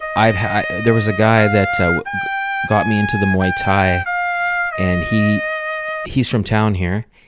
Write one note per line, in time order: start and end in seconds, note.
0.00 1.33 D#5
1.35 2.02 F5
2.04 2.69 G5
2.69 3.36 G#5
3.39 4.05 G5
4.05 4.71 F5
4.71 6.06 D#5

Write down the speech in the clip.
i've ha- there was a guy that uh, got me into the muay thai and he he's from town here